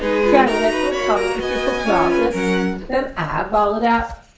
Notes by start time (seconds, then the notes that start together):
0.00 G#3 D#4 G#4 B4
0.24 F4
0.46 D#4 F#4 A#4 A#5
0.71 B4
0.91 A#3 C#5 B5
1.16 A#4 A#5
1.39 B3 D#5 G#5
1.85 C#4 F4 C#5
2.10 B4
2.31 F#3 C#4 A#4 F#5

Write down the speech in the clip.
Kjærligheten kan ikke forklares. Den er bare der.